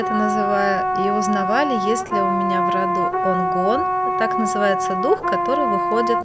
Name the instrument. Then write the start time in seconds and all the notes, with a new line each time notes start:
trombone
0.00 F#4
2.10 F4
3.12 F#4
5.22 F4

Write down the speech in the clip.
это называю, и узнавали, есть ли у меня в роду онгон, так называется дух, который выходит